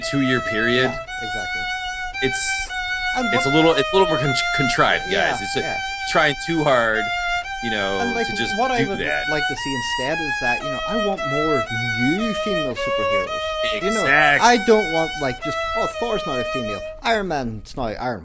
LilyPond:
\new Staff \with { instrumentName = "violin" } { \time 4/4 \tempo 4 = 113 e''2 fis''2 | g''4 fis''4 f''4 dis''4 | f''4 g''2.~ | g''4 f''4 g''2~ |
g''4 fis''4 ais''4 gis''4 | dis''4 e''4 fis''4 dis''4 | cis''4 dis''4 e''4 fis''4~ | fis''4 e''4 dis''2 | }